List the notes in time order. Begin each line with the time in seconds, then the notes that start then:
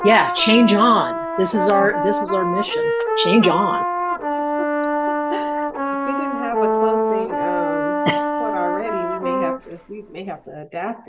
0.00 F4
0.37 E4
1.54 D4
1.70 C#4
1.90 D4
2.27 F4
2.70 A#4
3.06 A4
3.42 F4
4.20 D4
5.75 C#4
6.51 A3
7.29 D4
8.84 E4
9.21 C4